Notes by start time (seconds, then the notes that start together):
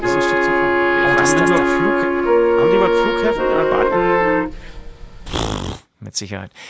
0.00 C#3 F4 G#4 C#5
1.15 C#4
2.25 A#3 A#4
3.34 D#3 F#4 C5
3.90 F3 F4 A4
4.19 D#4